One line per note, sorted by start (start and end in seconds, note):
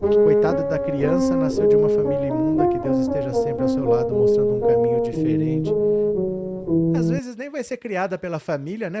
0.01 0.49 G#3
0.49 1.00 C#4
1.02 1.53 C4
1.55 2.04 G#3
2.04 2.30 C#4
2.30 2.55 D#4
2.58 2.83 F4
2.83 3.07 C4
3.07 3.33 C#4
3.33 3.58 A#3
3.58 3.83 C4
3.85 4.10 A#3
4.10 4.61 G#3
4.61 5.12 A#3
5.12 5.64 D#3
5.65 6.14 G#3
6.14 6.66 F#3
6.67 7.18 E3